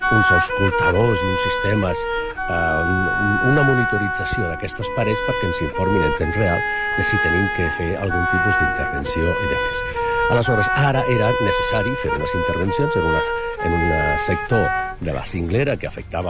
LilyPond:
\new Staff \with { instrumentName = "oboe" } { \time 4/4 \tempo 4 = 128 fis'4 b'8 ais'8 b'2 | ais'4 fis'2.~ | fis'2~ fis'16 b'4.~ b'16~ | b'16 ais'4 gis'2~ gis'8.~ |
gis'4~ gis'16 fis'2 b'8.~ | b'4~ b'16 ais'4 fis'4 b'8.~ | b'4.~ b'16 ais'16 b'4 ais'4~ | ais'4 gis'2 fis'4 | }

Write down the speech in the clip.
uns auscultadors i uns sistemes eh, una monitorització d'aquestes parets perquè ens informin en temps real de si tenim que fer algun tipus d'intervenció i de més. Aleshores, ara era necessari fer unes intervencions en, una, en un sector de la cinglera que afectava